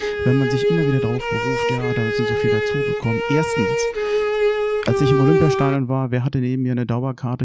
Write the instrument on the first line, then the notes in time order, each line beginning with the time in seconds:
violin
0.00 G#4
1.19 A#4
1.81 G#4
3.02 A#4
3.94 G#4
4.87 G4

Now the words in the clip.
Wenn man sich immer wieder darauf beruft, ja, da sind so viele dazugekommen. Erstens als ich im Olympiastadion war, wer hatte neben mir eine Dauerkarte?